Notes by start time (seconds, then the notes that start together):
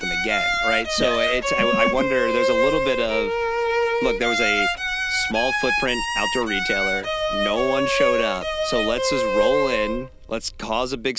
0.00 F#5
0.28 F5
0.84 D#5
1.42 C#5
1.95 C5
3.08 A#4
4.20 F5
4.76 F#5
5.34 G#5
5.87 A#5
6.46 F#5
7.03 D#5
7.55 C#5
8.41 D#5
8.96 C5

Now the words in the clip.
them again, right? So it's. I, I wonder. There's a little bit of look. There was a small footprint outdoor retailer. No one showed up. So let's just roll in. Let's cause a big